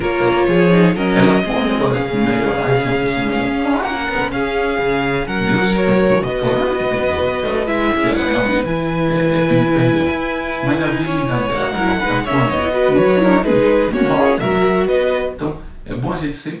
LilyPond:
<<
  \new Staff \with { instrumentName = "violin" } { \time 4/4 \tempo 4 = 125 cis''2 dis''2 | f''1 | fis''4 f''2 fis''4 | cis''4 dis''2. |
e''4 fis''4 gis''2~ | gis''1 | fis''4. e''8 dis''4 cis''4 | b'4 cis''4 e''4 dis''4 | }
  \new Staff \with { instrumentName = "violin" } { \time 4/4 ais'4 gis'4 ais'4 gis'4~ | gis'1 | ais'4 gis'2 ais'4~ | ais'4 b'2.~ |
b'8 gis'8 b'2.~ | b'2. cis''4~ | cis''8 ais'8 b'8 cis''4 b'4 ais'8 | gis'4 fis'8 gis'8 ais'4 b'4 | }
  \new Staff \with { instrumentName = "viola" } { \time 4/4 f'4. dis'8 cis'4 c'4 | cis'1~ | cis'1 | fis'1 |
e'4. dis'8 e'2~ | e'1 | fis'8 e'8 dis'8 cis'8 dis'16 e'16 fis'4 e'8 | dis'4 cis'4 fis'2 | }
  \new Staff \with { instrumentName = "cello" } { \time 4/4 ais4 f4 fis4 gis4 | cis2. cis'4 | ais8 b8 cis'4 cis4 fis4~ | fis4 b2~ b8 a8 |
gis8 cis'8 b4 e2~ | e4 e'4. dis'8 cis'8 b8 | ais8 fis8 gis8 ais8 b4 fis4 | gis4 ais4 fis4 b4 | }
>>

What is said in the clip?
etc. Ela pode agora melhorar e ser uma pessoa melhor? Claro que pode. Deus perdoa? Claro que perdoa, se ela, se ela realmente é, é pedir perdão. Mas a virgindade dela vai voltar quando? Nunca mais. Não volta mais. Então, é bom a gente sempre